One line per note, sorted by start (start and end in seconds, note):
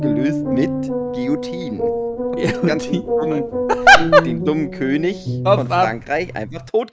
0.00 0.44 D4
0.45 0.87 C4
0.87 1.75 B3
1.78 2.16 A#3
2.16 3.04 B3
3.07 3.51 A#3
3.51 3.95 B3
3.96 4.39 E3
4.39 5.25 F#3
5.25 5.69 B2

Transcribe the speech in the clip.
gelöst mit Guillotine. ja, Ganz die- dummen, den dummen König Kopf von ab. Frankreich einfach tot